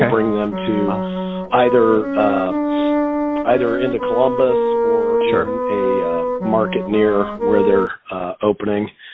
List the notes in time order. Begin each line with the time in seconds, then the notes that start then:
0.00 G#3
0.50 F#3
1.49 B3
1.99 C#4
2.48 D4
3.46 C#4
3.97 B3
4.46 A#3
5.43 B3
6.39 F#3
6.91 G#3
7.38 A#3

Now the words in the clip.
we'll bring them to Wow. either uh, either into Columbus or Sure. in a uh, market near where they're uh, opening,